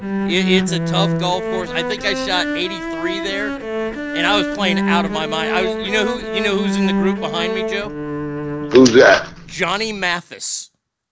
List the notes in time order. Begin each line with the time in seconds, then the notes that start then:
0.00 G3
0.34 F#3
0.66 E3
1.31 A3
1.65 B3
1.99 C4
2.30 D4
2.62 E4
3.29 C#4
3.60 A3
3.94 D4
4.57 G3
5.07 G#3
5.21 A3
5.86 B3
6.20 A3
6.51 G3
7.16 A3
7.83 D3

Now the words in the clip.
It, it's a tough golf course. I think I shot 83 there, and I was playing out of my mind. I was, you know who, you know who's in the group behind me, Joe? Who's that? Johnny Mathis.